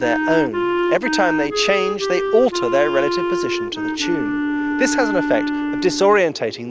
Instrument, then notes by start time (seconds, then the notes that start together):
clarinet
0.00 D#4
0.50 F4
1.00 D#4
1.48 G#4
1.98 G4
2.50 F4
3.72 D#4
3.98 D4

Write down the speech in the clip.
their own. Every time they change, they alter their relative position to the tune. This has an effect of disorientating